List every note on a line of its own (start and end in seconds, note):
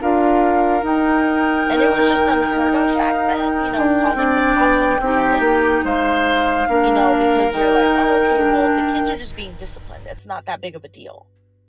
0.00 0.83 D4
0.00 0.82 F4
0.00 4.17 A#4
0.00 0.84 F5
0.82 4.15 D#4
0.82 1.66 D#4
0.82 2.94 G5
1.69 2.49 D#3
2.49 3.74 D#4
2.94 3.35 F5
3.37 5.85 G5
3.77 4.14 D4
4.14 4.56 C4
4.14 4.98 D4
4.14 5.00 D5
4.57 4.98 B3
5.00 5.39 C4
5.00 6.68 D#4
5.00 5.84 G4
5.39 5.81 A#3
5.84 6.67 G#3
5.84 6.68 C5
5.84 7.52 F5
6.68 7.51 A#3
6.68 7.49 D4
6.68 9.19 A#4
7.49 9.18 D#3
7.49 8.33 D#4
7.49 9.19 G5
8.34 9.17 D4